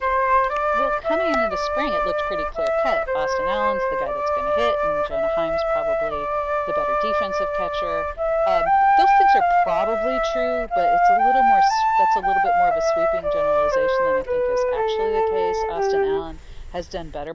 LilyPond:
\new Staff \with { instrumentName = "flute" } { \time 4/4 \tempo 4 = 118 c''4 d''4 e''4 d''4~ | d''4 e''4 c''2 | d''2 e''2 | d''1 |
e''4 g''4. f''8 e''4~ | e''4 f''4 g''4 a''4 | g''8 f''8 e''4 d''4 c''4 | b'4 a'2 g'4 | }